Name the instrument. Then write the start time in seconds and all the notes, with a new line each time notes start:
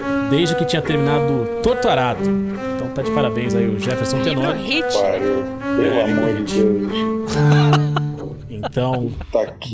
double bass
0.00 C#4
0.41 B3
0.87 A#3
1.71 B3
2.16 G3
2.56 C4
3.03 A3
3.43 G3
3.88 C4
4.74 B3
5.18 C4
5.60 C#4
6.02 D4
6.46 G3
6.90 A3
7.33 D3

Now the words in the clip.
desde que tinha terminado Torto Arado. Então tá de parabéns aí o Jefferson Livro Tenório. hit, né? Pariu. Pelo É, amor livro de hit. Deus. Então, Tá aqui.